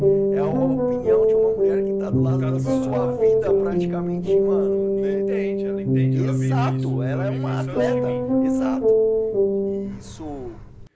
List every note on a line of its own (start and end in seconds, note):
0.00 0.52 G3
0.52 0.76 C4
0.76 1.03 B3
1.04 1.57 A3
1.57 2.10 G3
2.11 2.65 C3
2.65 2.92 C4
2.92 3.18 B3
3.18 3.44 A3
3.46 3.71 G3
3.71 4.24 F3
4.25 5.85 G3
5.85 7.72 C3
7.75 8.28 B3
8.28 8.81 C4
8.81 9.33 A3
9.33 9.86 G3